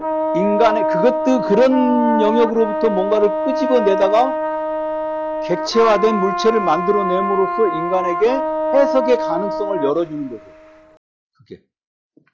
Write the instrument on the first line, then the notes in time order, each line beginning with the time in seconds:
trombone
0.00 D#4
1.69 D4
2.54 D#4
5.71 F4
8.26 D#4